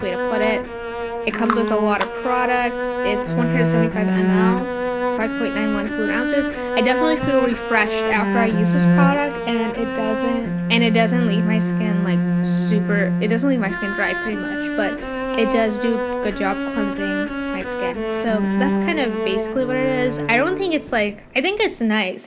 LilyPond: \new Staff \with { instrumentName = "cello" } { \time 4/4 \tempo 4 = 92 b4 ais4 gis4 ais4 | b4 e4 fis4 b4 | cis'4 d'4 b4 c'8 ais8 | a8 g8 f4 ais4 c'4 |
f1~ | f4 f'4 d'4 c'4 | b4 cis'4 d'8 cis'8 b8 a8 | g4 a4 d2 | }